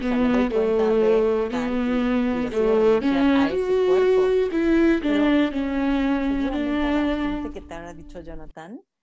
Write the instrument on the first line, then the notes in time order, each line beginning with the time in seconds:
viola
0.00 B3
0.50 A3
1.50 B3
2.52 A3
3.01 C#4
3.49 F#4
4.51 E4
5.01 D4
5.51 C#4
6.51 D4